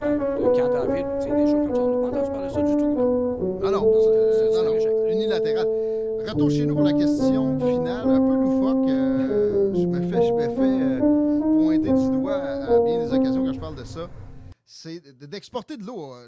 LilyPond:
\new Staff \with { instrumentName = "tuba" } { \time 4/4 \tempo 4 = 142 d'8 cis'8 b4 cis'4 d'4 | b4 cis'4 d'4 b4 | fis8 g8 a2.~ | a2. d4 |
d'4 c'4 b4 c'4~ | c'2 gis8 g8 f4 | ais4 c'4 d'4 dis'4 | c'4 cis'4 ais4 c'4 | }